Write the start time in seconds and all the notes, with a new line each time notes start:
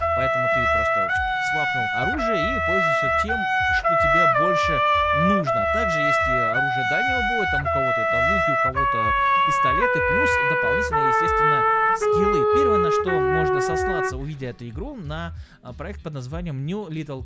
0.00 E5
1.08 F#5
2.17 E5
3.27 F#5
3.83 E5
4.33 D5
5.45 E5
6.54 F#5
7.64 E5
8.75 C#5
9.80 B4
10.91 A4
12.01 G#4
13.06 F#4